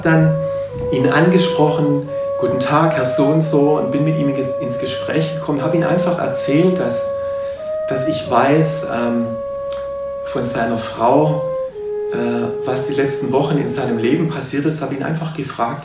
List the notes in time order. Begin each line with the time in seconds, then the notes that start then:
0.00 C#5
0.68 B4
2.04 C#5
2.75 D#5
3.43 C#5
5.52 C5
6.20 C#5
7.57 D#5
8.25 C#5
11.03 C5
11.71 G#4